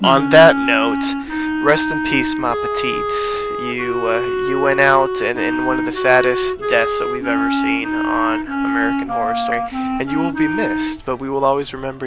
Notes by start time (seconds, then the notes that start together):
0.00 C#4
1.27 D#4
2.49 G#4
3.76 F#4
5.33 D#4
5.92 F#4
6.59 G#4
7.20 C#4
7.81 D#4
8.46 C#4
9.07 A#3
9.70 C4
10.03 C#4
10.32 D#4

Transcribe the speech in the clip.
on that note, rest in peace, ma petite. You uh, you went out in, in one of the saddest deaths that we've ever seen on American Horror Story, and you will be missed. But we will always remember